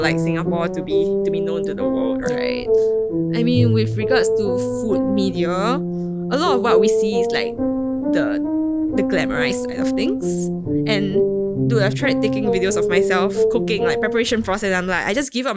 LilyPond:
\new Staff \with { instrumentName = "tuba" } { \time 4/4 \tempo 4 = 135 e4 fis4 g2 | c'4 b4 a4 e4 | a,4 a4 b4 c'4 | f2~ f8 g8 a4 |
ais4 c'4 d'4 dis'4 | c'4 b4 c'4 f4 | d4 g4 c4 c'4 | ais8 gis8 g4 a8 f8 ais4 | }